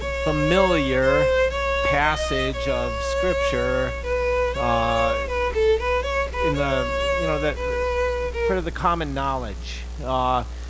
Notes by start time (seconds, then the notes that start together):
0.00 C#5
1.02 C5
1.50 C#5
2.01 D#5
2.52 C#5
4.03 B4
4.53 C#5
5.27 B4
5.54 A4
5.79 B4
6.03 C#5
6.33 B4
6.54 C#5
7.56 B4
8.32 A#4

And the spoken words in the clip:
familiar passage of Scripture uh, in the you know that for the common knowledge, uh,